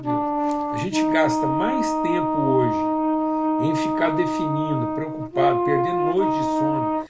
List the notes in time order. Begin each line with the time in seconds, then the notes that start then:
0.00 D4
0.87 D#4
5.30 F4
6.15 D#4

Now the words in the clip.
Deus. A gente gasta mais tempo hoje em ficar definindo, preocupado, perder noite de sono